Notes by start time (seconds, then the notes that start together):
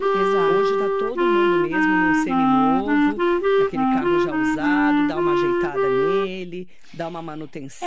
0.00 G4
1.14 F4
1.69 D#4
2.26 C4
2.84 D4
3.16 F4
3.40 G4
3.73 C4
4.01 F4
4.28 D#4
4.58 D4
5.13 F4
5.72 G4